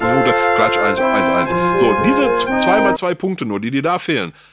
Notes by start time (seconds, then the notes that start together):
0.00 F4 A4 C5 F5
0.96 C4 E4 G5
1.46 F3 F4 G#5
1.72 G3
1.99 G#3
2.23 A#3
2.45 C4 D#4 G5
2.75 A#4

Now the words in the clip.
Minute, Klatsch 1-1. So, diese zweimal zwei Punkte nur, die dir da fehlen,